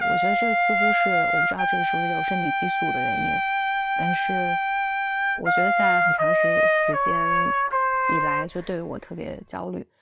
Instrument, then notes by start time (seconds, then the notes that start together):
trumpet
0.00 F5
1.57 G5
5.44 F5
6.18 D#5
6.93 C#5
7.71 C5